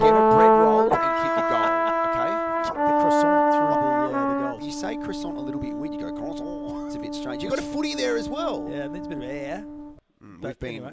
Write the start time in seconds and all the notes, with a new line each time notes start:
0.00 A3
0.92 E4
2.74 D4
4.10 C#4
4.53 D4